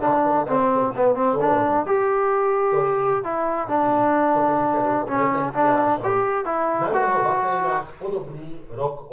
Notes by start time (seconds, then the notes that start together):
0.00 D4
0.47 C4
0.96 B3
1.15 C4
1.40 D4
1.86 G4
3.23 E4
3.68 D4
5.07 C#4
5.54 D4
6.03 G4
6.45 E4
6.93 F#4